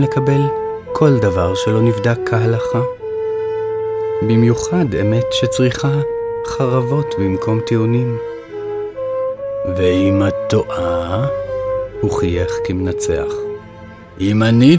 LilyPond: \new Staff \with { instrumentName = "horn" } { \time 4/4 \tempo 4 = 141 a'2 b'2~ | b'4 fis'4 b'4 a'4~ | a'2.~ a'8 c''8~ | c''4. ais'2~ ais'8~ |
ais'1 | gis'4 c''4 cis''2~ | cis''4 c''4 cis''4 c''4 | gis'4 ais'4 gis'2 | }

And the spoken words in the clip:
לקבל כל דבר שלא נבדק כהלכה. במיוחד אמת שצריכה חרבות במקום טיעונים. ואם את טועה? הוא חייך כמנצח. אם אני